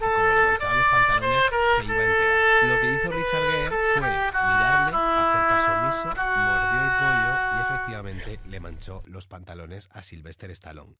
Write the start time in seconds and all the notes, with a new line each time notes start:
0.00 A4
0.59 D5
1.21 C5
1.51 A#4
1.88 A4
3.10 B4
3.70 A4
4.01 G4
4.32 F#4
4.91 E4
6.16 F#4